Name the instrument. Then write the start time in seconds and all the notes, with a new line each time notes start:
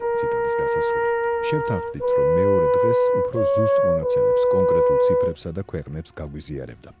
horn
0.00 A#4
2.00 B4
3.33 C#5
4.01 B4